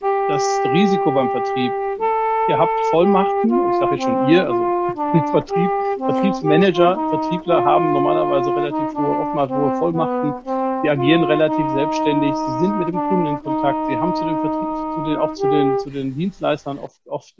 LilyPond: \new Staff \with { instrumentName = "saxophone" } { \time 4/4 \tempo 4 = 121 g'1 | a'2 g'4 f'4 | c'4 f'4 d'4 g'4 | c'4 g'8 f'8 dis'4 f'4~ |
f'4. dis'8 d'4 c'4 | b4 c'4 f'4 dis'4~ | dis'2 d'4 dis'4~ | dis'2. g'4 | }